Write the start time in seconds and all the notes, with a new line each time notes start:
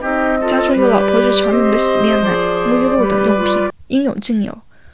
0.00 C4 D#4 G4 D#5
0.40 F4 A4
0.72 G3 G4 B4 D5
1.49 C4 C5 D#5
2.20 F3 G#4 D5
2.96 G3 G4 B4
3.36 F4